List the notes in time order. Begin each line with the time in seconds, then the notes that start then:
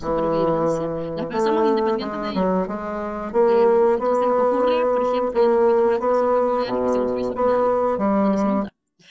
0.01 E3
1.32 A3
2.00 G#3
2.34 F#3
2.67 G#3
3.32 A#3
3.98 B3
5.34 A#3
5.99 B3
6.66 B2
7.35 B3
7.98 G3